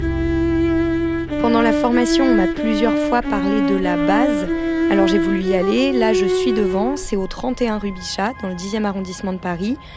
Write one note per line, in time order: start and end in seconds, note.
0.00 1.28 E4
1.29 1.91 D4
1.91 2.55 E4
2.56 3.20 D4
3.23 3.82 C#4
3.82 4.46 D4
4.46 5.41 E4
5.41 5.57 F#4
5.59 5.75 G4
5.75 7.03 F#4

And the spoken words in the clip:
Pendant la formation, on m'a plusieurs fois parlé de la base. Alors j'ai voulu y aller. Là, je suis devant. C'est au 31 Rubichat, dans le 10e arrondissement de Paris.